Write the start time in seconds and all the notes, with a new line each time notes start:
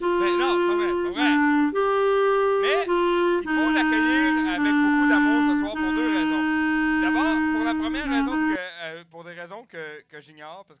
0.01 F4
1.15 D4
1.72 G4
2.85 F4
3.44 D#4
4.54 D4
5.72 D#4
8.02 C#4
8.28 D#4